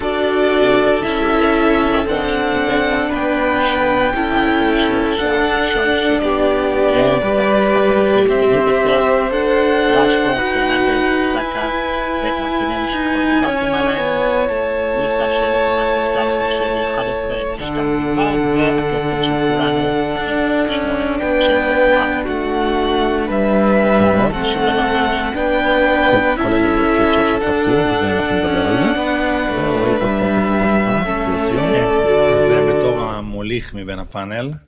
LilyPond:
<<
  \new Staff \with { instrumentName = "violin" } { \time 4/4 \tempo 4 = 58 d''4 e''4 fis''4 g''4~ | g''4 fis''4 d''2 | e''4 fis''2 gis''4~ | gis''2 a''2~ |
a''4 fis''2.~ | fis''8 g''4 fis''4 e''4 fis''8~ | fis''8 g''4 e''4 fis''4.~ | fis''4 e''4. d''4. | }
  \new Staff \with { instrumentName = "violin" } { \time 4/4 a'2. b'4 | a'2 g'4 b'4 | c''2 b'2~ | b'4 cis''2.~ |
cis''4 a'2.~ | a'8 b'4 fis'4 b'4 a'8~ | a'8 b'4 a'2~ a'8 | b'2 a'2 | }
  \new Staff \with { instrumentName = "viola" } { \time 4/4 fis'4 e'4 d'2 | e'4 d'2 g'4~ | g'4 a'4 fis'4 e'4~ | e'1~ |
e'4 d'2.~ | d'2.~ d'8 c'8~ | c'8 d'4 e'4 d'4.~ | d'2 cis'4 fis'4 | }
  \new Staff \with { instrumentName = "cello" } { \time 4/4 d'4 cis'4 c'4 b4 | cis'4 d'4 b4 g4 | c'4 d'4 dis'4 e'4~ | e'8 dis'8 cis'8 b8 a2~ |
a4 d2~ d8 d'8 | cis'8 b4 a4 g4 a8~ | a8 b4 cis'4 d'4 cis'8 | b8 a8 g4 a4 d4 | }
>>